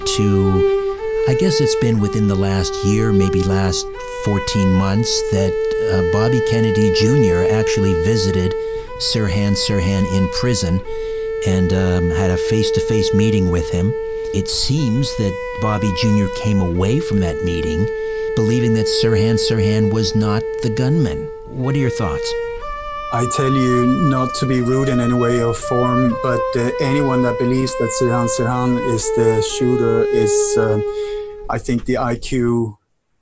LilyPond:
\new Staff \with { instrumentName = "viola" } { \time 4/4 \tempo 4 = 61 g'4 a'4 g'2 | b'4 a'2.~ | a'4 b'2 a'4~ | a'2. b'4~ |
b'4 a'2.~ | a'2 ais'4 d''4~ | d''4 dis''4 d''8 c''8 b'4 | c''4 b'8 a'8 gis'2 | }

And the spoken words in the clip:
to I guess it's been within the last year, maybe last 14 months, that uh, Bobby Kennedy Jr. actually visited Sirhan Sirhan in prison and um, had a face to face meeting with him. It seems that Bobby Jr. came away from that meeting believing that Sirhan Sirhan was not the gunman. What are your thoughts? I tell you not to be rude in any way or form, but uh, anyone that believes that Sirhan Sirhan is the shooter is, uh, I think, the IQ